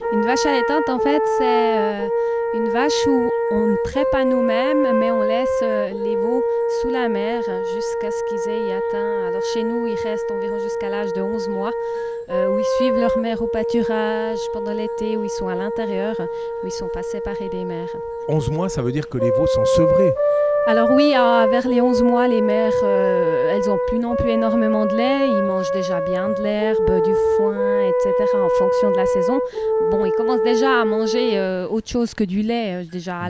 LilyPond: \new Staff \with { instrumentName = "horn" } { \time 4/4 \tempo 4 = 61 ais'4 a'4 ais'2 | c''2 ais'2~ | ais'1~ | ais'8 c''4 ais'2~ ais'8~ |
ais'2.~ ais'8 c''8~ | c''8 d''4 c''8 b'2~ | b'8 cis''2~ cis''8 a'4 | b'2 a'2 | }